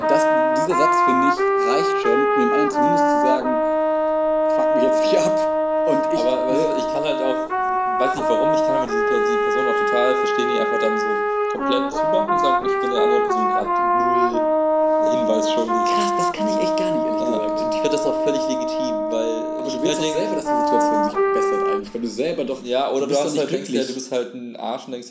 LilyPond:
\new Staff \with { instrumentName = "trombone" } { \time 4/4 \tempo 4 = 88 dis'4 f'4 g'4 gis'4 | d'4 dis'2.~ | dis'2. fis'4 | dis'4 gis'2.~ |
gis'4 cis'8 dis'8 f'8 g'8 gis'8 fis'8 | f'4 dis'2 f'4 | dis'1~ | dis'2 d'4 g'4 | }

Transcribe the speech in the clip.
Das, dieser Satz, finde ich, reicht schon, um dem anderen zumindest zu sagen, fuck mich jetzt nicht ab. Und ich, aber ne, ich kann halt auch, weiß nicht warum, ich kann aber die, die Person auch total verstehen, die einfach dann so komplett zumachen und sagen, ich bin der anderen Person gerade null Hinweis schuldig. Krass, das kann ich echt gar nicht, ehrlich ja, gesagt. Ich finde das auch völlig legitim, weil. Aber du willst doch selber, dass die Situation sich bessert eigentlich, weil du selber doch. Ja, oder du, du hast halt denkst, ja, du bist halt ein Arsch und denkst